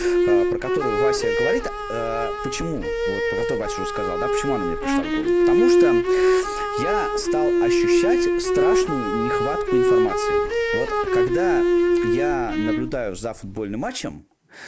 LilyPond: \new Staff \with { instrumentName = "viola" } { \time 4/4 \tempo 4 = 149 f'4. fis'8 gis'4 ais'4 | gis'2. ais'4~ | ais'4 gis'2. | cis'8 dis'8 f'2 fis'4 |
gis'2 f'2~ | f'4 fis'4 gis'2 | fis'4 gis'4 ais'4 gis'8 fis'8 | f'2. dis'4 | }